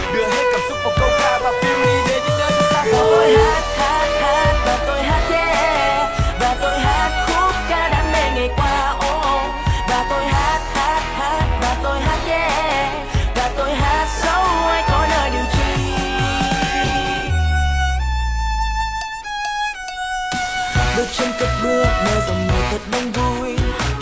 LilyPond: \new Staff \with { instrumentName = "violin" } { \time 4/4 \tempo 4 = 85 b'4 d''4 b'4 d''4 | a'4 d''2 e''4~ | e''4 fis''2 a''4 | ais''1~ |
ais''2.~ ais''8 a''8~ | a''2~ a''8 g''4.~ | g''8 fis''4 a''4.~ a''16 gis''8. | fis''2 e''2 | }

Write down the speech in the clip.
Đưa hết cảm xúc vào câu ca và phiêu đi đến những nơi xa và tôi xôi hát hát hát và tôi hát yeah. Và tôi hát cả đam mê ngày qua oh, oh và tôi hát hát hát, và tôi hát, yeah. Và tôi hát sâu ai có nơi điều chi bước chân cất bước nơi dòng người thật đông vui.